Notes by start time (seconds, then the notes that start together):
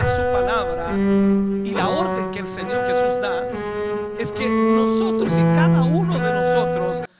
0.00 B3
0.87 G3
1.79 F#3
2.65 B3
3.52 G#3
4.39 A3
5.27 E3
6.16 B3